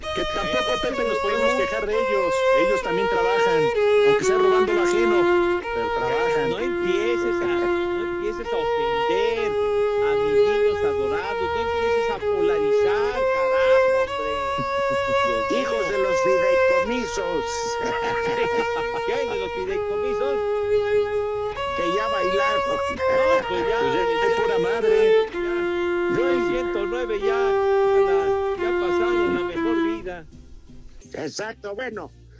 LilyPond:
\new Staff \with { instrumentName = "violin" } { \time 4/4 \tempo 4 = 64 dis''4 cis''4 c''4 ais'4 | gis'8 fis'8 f'4 ais'4 f'4~ | f'4 ais'4 gis'2 | ais'4 gis'4 c''4 cis''4~ |
cis''4 c''4 ais'2~ | ais'4 gis'2 cis''4~ | cis''8 c''8 ais'4. a'8 f'4~ | f'4 g'4. f'4 e'8 | }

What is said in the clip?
Que tampoco, Pepe, nos podemos quejar de ellos. Ellos también trabajan, aunque sea robando lo ajeno, pero trabajan. No empieces a, no empieces a ofender a mis niños adorados, no empieces a polarizar, carajo, hombre. Dios mío. Hijos de los fideicomisos ¿Qué? ¿De los fideicomisos? que ya bailaron. No, pues ya. Pues dieron pura la madre. pues ya, Yo- los 109 ya, a la, ya pasaron la mejor vida. Exacto, bueno,